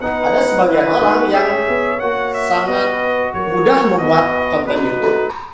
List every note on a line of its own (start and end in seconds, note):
0.00 0.65 B3
0.00 0.66 D#4
0.00 1.33 B4
0.00 0.67 F#5
0.65 0.98 E4
0.65 0.99 E4
0.65 1.33 B4
0.99 1.32 D#4
0.99 1.32 F#4
1.32 1.66 C#4
1.32 1.98 G#4
1.32 2.66 C#5
1.32 1.99 E5
1.68 2.00 B3
1.99 2.66 A#3
1.99 4.65 F#4
1.99 2.33 F#5
2.33 2.66 E5
2.66 3.33 B3
2.66 3.33 B4
2.66 3.33 D#5
3.33 4.00 F#3
3.33 3.98 A#4
3.33 3.98 C#5
3.98 4.99 B3
3.98 4.65 B4
3.98 4.64 D#5
4.65 5.31 D#4
4.65 5.31 F#4
4.65 5.31 B4
4.99 5.31 A3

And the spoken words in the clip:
ada sebagian orang yang sangat mudah membuat konten YouTube